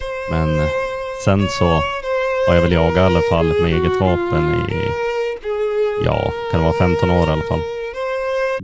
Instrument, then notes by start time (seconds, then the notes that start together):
violin
0.00 C5
1.39 C#5
2.02 C5
2.69 A#4
3.37 G#4
3.71 F#4
4.05 F4
4.69 A#4
5.43 G#4
6.09 A#4
7.93 C5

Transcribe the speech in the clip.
Men eh, sen så har jag väl jagat i alla fall med eget vapen i, ja, kan det vara 15 år i alla fall.